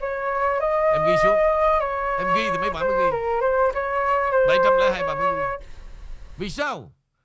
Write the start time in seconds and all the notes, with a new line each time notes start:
0.00 C#5
0.60 D#5
1.80 C#5
2.79 C5
3.11 A#4
3.41 C5
3.74 C#5
4.31 C5
4.97 C#5